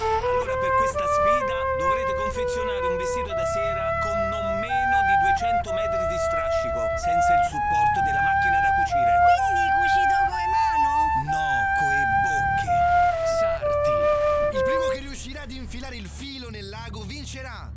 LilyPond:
\new Staff \with { instrumentName = "flute" } { \time 4/4 \tempo 4 = 128 a'8 b'8 c''4 d''4 c''4~ | c''4 b'2 e''4~ | e''2 g''4. f''8 | e''2. f''4 |
gis''4 g''2 f''4 | g''2 a''2 | g''2. f''4 | e''4 d''2 c''4 | }